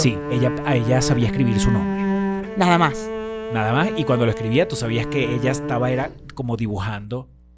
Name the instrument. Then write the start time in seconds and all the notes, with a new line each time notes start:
cello
0.00 D3
1.23 G3
2.44 A3
4.82 D3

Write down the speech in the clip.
Sí, ella, ella sabía escribir su nombre. Nada más. Nada más. Y cuando lo escribía, tú sabías que ella estaba era como dibujando.